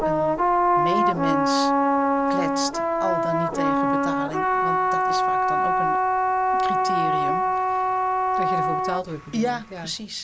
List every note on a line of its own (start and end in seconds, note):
0.00 0.37 D#4
0.37 1.15 F4
1.15 2.73 C#4
2.73 3.52 E4
3.53 4.32 C#4
4.32 9.05 F#4